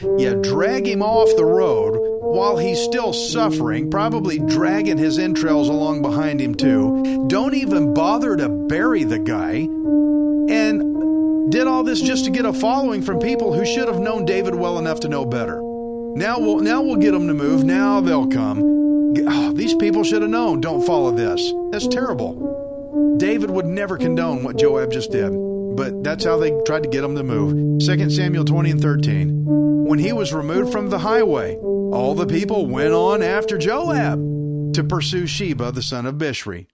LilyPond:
\new Staff \with { instrumentName = "tuba" } { \time 4/4 \tempo 4 = 55 g4 a4 ais4 dis4 | dis'4 d'4 c'4 d'4 | dis'4 d'4 dis'4 c'4 | ais2. dis'8 d'8 |
c'4 d'4 e'4 f'4 | b8 cis'8 d'8 cis'8 b8 a8 g4 | a4 d2 d'8 cis'8 | b8 a8 g4 a4 d4 | }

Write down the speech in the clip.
You drag him off the road while he's still suffering, probably dragging his entrails along behind him too. Don't even bother to bury the guy. And did all this just to get a following from people who should have known David well enough to know better. Now we'll now we'll get them to move. Now they'll come. Oh, these people should have known. Don't follow this. That's terrible. David would never condone what Joab just did, but that's how they tried to get him to move. 2 Samuel 20 and 13. When he was removed from the highway, all the people went on after Joab to pursue Sheba, the son of Bishri.